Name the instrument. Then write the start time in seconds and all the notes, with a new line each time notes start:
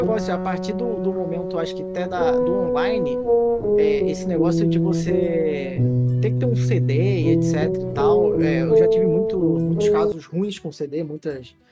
tuba
0.00 F#3
2.17 B3
3.25 A#3
3.61 G#3
3.98 F#3
4.34 E3
5.08 F#3
5.76 B2
7.22 E3
7.59 F#3
7.96 G#3
8.34 E3
8.67 A3
9.38 E3
9.76 G#3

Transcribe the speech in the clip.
negócio, a partir do, do momento, acho que até da, do online, é, esse negócio de você ter que ter um CD e etc e tal. é, eu já tive muito, muitos casos ruins com CD, muitas.